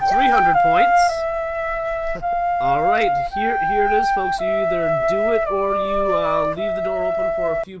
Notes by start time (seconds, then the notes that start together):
0.00 G5
0.54 F5
1.08 E5
2.21 F5
3.30 G5
4.38 E5
5.45 D5
6.56 E5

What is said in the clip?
300 points. All right, here here it is, folks. You either do it or you uh, leave the door open for a few